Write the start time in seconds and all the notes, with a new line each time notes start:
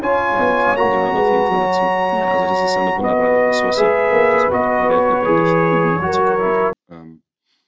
0.00 C#4 F4 C#5 G#5
0.39 B3
0.75 A#3 F#4 A#5
1.12 G#3 B4
1.48 F#3 C#5
2.99 B3 B4 D#5
3.75 G#3 G#4 E5
4.10 A#3
4.50 B3 F#4 D#5
4.90 C#5
5.24 E3 G#4
5.99 F#3 F#4 A#4
6.39 E4